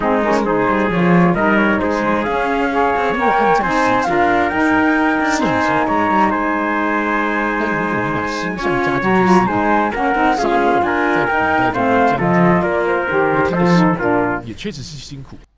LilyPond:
<<
  \new Staff \with { instrumentName = "flute" } { \time 4/4 \tempo 4 = 133 gis'8 ais'8 c''4 cis''4 dis''8 cis''8 | c''4 f''2 g''4 | gis''4 f''4 g''2 | gis''4 ais''4 gis''2~ |
gis''1 | ais''4 gis''4 fis''4 f''4 | gis''4 g''4 f''4 dis''4 | d''8 c''2~ c''8 ais'4 | }
  \new Staff \with { instrumentName = "trumpet" } { \time 4/4 dis'4 gis'2 ais'4 | gis'2 cis''2 | c''4 ais'2. | c''4 cis''4 c''2~ |
c''2. cis''4~ | cis''4 c''4 ais'4 gis'4 | ais'2 c''4 a'4 | ais'2 a'4 f'4 | }
  \new Staff \with { instrumentName = "saxophone" } { \time 4/4 c'8 cis'8 dis'4 f'4 dis'4~ | dis'4 cis'4 gis'4 ais'4 | dis'4 f'4 dis'2~ | dis'1~ |
dis'2. f'4 | fis'8 f'8 dis'4 cis'8 dis'8 f'4~ | f'4 dis'4 c'4 f'4~ | f'4 g'4 f'8 dis'8 d'4 | }
  \new Staff \with { instrumentName = "cello" } { \time 4/4 gis4. g8 f4 g4 | gis4 cis'4. c'8 ais4 | c'4 d'4 dis'4. d'8 | c'8 ais8 gis8 g8 gis2~ |
gis2. cis'4 | fis4 gis4 ais8 c'8 cis'4 | d'4 dis'4 a4 f4 | ais4 dis4 f4 ais,4 | }
>>